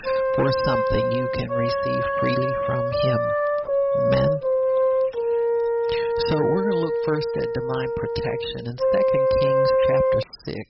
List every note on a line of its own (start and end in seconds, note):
0.03 1.48 C5
1.48 2.91 C#5
2.91 3.64 D5
3.66 4.39 C#5
4.41 5.14 C5
5.14 8.78 A#4
8.78 10.23 C5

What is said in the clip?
for something, you can receive freely from Him. Amen. So we're going to look first at divine protection in 2 Kings chapter 6,